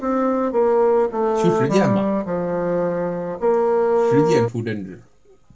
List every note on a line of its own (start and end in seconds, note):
0.00 0.51 C4
0.51 1.08 A#3
1.11 1.68 A3
1.68 2.24 G3
2.25 3.38 F3
3.40 4.48 A#3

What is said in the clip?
去实践吧，实践出真知。